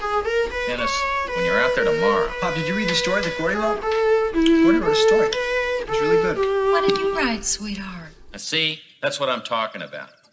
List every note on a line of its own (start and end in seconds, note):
0.00 0.24 G#4
0.24 0.50 A#4
0.50 0.76 B4
0.77 1.28 C#5
1.28 1.78 B4
1.78 2.28 A#4
2.28 3.53 B4
3.53 3.79 G#4
3.82 4.33 A4
4.33 4.82 E4
4.82 5.31 A4
5.31 5.82 B4
5.87 6.35 A4
6.35 7.37 G4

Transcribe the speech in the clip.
Dennis, when you're out there tomorrow, Pop, did you read the story that Gordie wrote? Gordie wrote a story. It was really good. What did you write, sweetheart? now see, that's what I'm talking about.